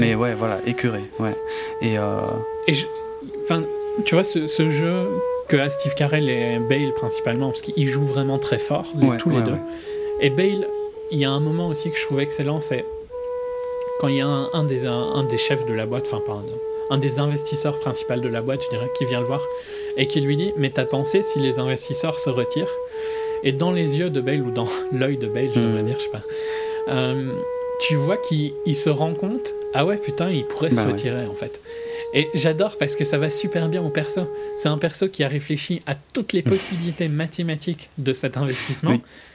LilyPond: \new Staff \with { instrumentName = "horn" } { \time 4/4 \tempo 4 = 55 fis'4 a'2 gis'4 | a'8 b'8 cis''8 a'4. gis'4 | e'4 gis'4 a'2 | b'4. a'4 gis'8 a'4~ |
a'4 b'4 gis'4 a'4 | b'4 a'8 gis'8 fis'4 gis'4 | a'4 b'4 gis'2~ | gis'4 ais'4 gis'2 | }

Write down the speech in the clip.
Mais ouais, voilà, écœuré. Ouais. Et euh, Et je- enfin, tu vois, ce, ce jeu que a Steve Carell et Bale principalement, parce qu'ils jouent vraiment très fort, les- ouais, tous les ouais, deux. ouais. Et Bale, il y a un moment aussi que je trouve excellent, c'est quand il y a un, un des, un, un des chefs de la boîte, enfin pas un, un des investisseurs principaux de la boîte, je dirais, qui vient le voir et qui lui dit Mais t'as pensé si les investisseurs se retirent? Et dans les yeux de Bale, ou dans l'œil de Bale, je devrais Mhm. dire, je sais pas, euh, tu vois qu'il il se rend compte Ah ouais, putain, il pourrait se Bah ouais. retirer en fait. Et j'adore parce que ça va super bien au perso. C'est un perso qui a réfléchi à toutes les possibilités mathématiques de cet investissement, Oui.